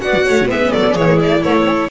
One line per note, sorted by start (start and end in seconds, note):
0.00 0.26 B3
0.00 0.47 F#4
0.00 0.25 D5
0.00 0.48 F#5
0.25 0.48 A3
0.25 0.48 C#5
0.48 0.72 G#3
0.48 0.96 B3
0.48 0.71 B4
0.48 0.72 E5
0.71 0.95 F#3
0.71 0.93 A4
0.71 0.95 D5
0.93 1.43 E3
0.93 1.88 E4
0.93 1.40 G#4
0.93 1.19 C#5
1.20 1.42 D5
1.41 1.88 A3
1.41 1.88 A4
1.41 1.88 C#5